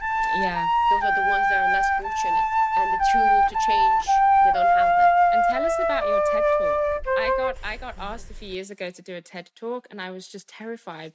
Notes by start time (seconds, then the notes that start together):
0.00 A5
0.54 A#5
1.01 G5
2.02 A5
2.99 G5
3.53 A5
4.06 G5
4.53 F5
5.53 E5
6.00 D5
7.05 C5